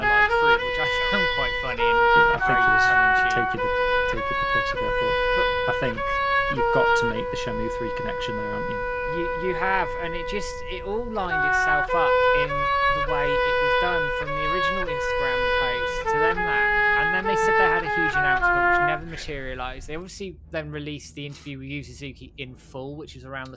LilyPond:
\new Staff \with { instrumentName = "oboe" } { \time 4/4 \tempo 4 = 101 gis'8 ais'8 b'2 ais'4 | fis'2 b'4 cis''4 | b'2 cis''4 ais'4 | b'1~ |
b'2. fis'4 | b'4 cis''4 b'2 | cis''4 b'2 a'8 gis'8~ | gis'4 a'4 gis'8 fis'8 f'4 | }